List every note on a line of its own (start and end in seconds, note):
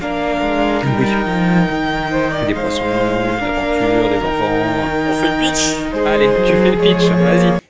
0.00 0.41 A#3
0.00 0.84 D4
0.00 2.10 A#4
0.00 0.85 F5
0.41 0.83 G#3
0.84 1.26 G3
0.84 3.38 D#4
0.84 2.54 G5
1.26 1.68 F3
1.69 2.53 D#3
2.10 2.31 C5
2.31 2.52 D5
2.53 3.36 G#3
2.53 3.39 C5
2.53 4.23 F5
3.36 4.21 A#3
3.36 4.21 D4
3.36 5.92 A#4
4.21 5.90 D#3
4.21 6.75 D#4
4.21 5.91 G5
5.91 6.35 G#3
5.91 7.59 G#4
5.91 6.75 C5
6.37 6.76 F#3
6.76 7.59 F3
6.76 7.18 G#3
6.76 7.59 C#5
7.18 7.59 A#3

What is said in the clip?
films. Oui. Des poissons, une aventure, des enfants. On fait le pitch? Allez, tu fais le pitch, vas-y.